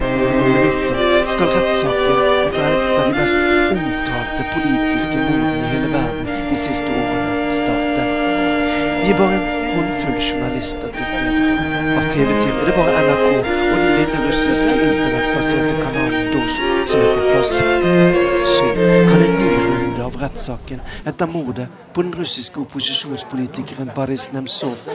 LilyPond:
<<
  \new Staff \with { instrumentName = "violin" } { \time 4/4 \tempo 4 = 96 c''4. d''8 dis''4 d''4 | dis''4 f''4 g''2~ | g''2 f''2~ | f''1~ |
f''4. g''2 dis''8~ | dis''4. f''4 g''4.~ | g''4. gis''16 g''16 ais''4 dis''4 | f''8 dis''8 cis''4 c''8 ais'4. | }
  \new Staff \with { instrumentName = "violin" } { \time 4/4 g'2 c''4 d''4 | c''4 ais'2.~ | ais'1~ | ais'1~ |
ais'2.~ ais'8 c''8~ | c''4. ais'2~ ais'8~ | ais'2~ ais'8 g'8 a'8 ais'8 | c''4. ais'8 a'4 f'4 | }
  \new Staff \with { instrumentName = "viola" } { \time 4/4 dis'4. f'8 g'2~ | g'4 f'4 dis'2~ | dis'2 d'2~ | d'1~ |
d'4. dis'2~ dis'8~ | dis'8 gis'4 f'4 dis'4.~ | dis'2~ dis'8 f'8 fis'4 | f'2 dis'8 cis'4. | }
  \new Staff \with { instrumentName = "cello" } { \time 4/4 c4 c'2 b4 | c'4 d'4 dis'2 | dis2 ais2~ | ais1~ |
ais4. dis'4 dis4 gis8 | ais8 c'4 d'4 dis'4.~ | dis'8 dis4 dis'4 cis'8 c'8 ais8 | a8 f8 ais4 f4 ais,4 | }
>>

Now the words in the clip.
om noen minutter skal rettssaken etter et av de mest omtalte politiske mordene i hele verden de siste årene starte. Vi er bare en håndfull journalister til stede. Av TV-team er det bare NRK og den lille russiske internettbaserte kanalen Dost som er på plass. Så kan en ny runde av rettssaken etter mordet på den russiske opposisjonspolitikeren Boris Nemtsov